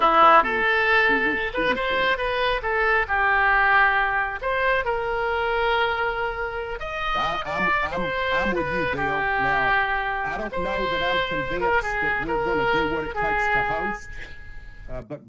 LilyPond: \new Staff \with { instrumentName = "oboe" } { \time 4/4 \tempo 4 = 137 e'4 a'2~ a'8 b'8 | c''4 b'4 a'4 g'4~ | g'2 c''4 ais'4~ | ais'2.~ ais'8 dis''8~ |
dis''4 d''4 c''4. b'8~ | b'8 g'2.~ g'8 | c''2~ c''8 ais'8 gis'4 | ais'2 gis'2 | }